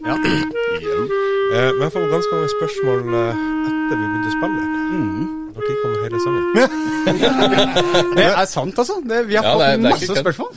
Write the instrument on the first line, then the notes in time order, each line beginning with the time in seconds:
clarinet
0.00 D#4
0.51 A#4
0.82 G#4
1.07 G4
1.91 G#4
2.74 G4
3.04 F4
3.28 D#4
5.57 G#4
6.08 F4
6.64 D#4
7.19 C4
7.74 F4